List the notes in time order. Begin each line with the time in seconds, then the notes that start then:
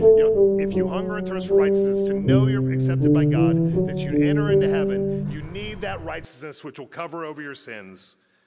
0.00 A3
0.34 G3
0.73 F#3
1.48 G3
2.26 C3
3.00 D3
3.34 E3
3.74 F#3
4.09 D3
4.47 G3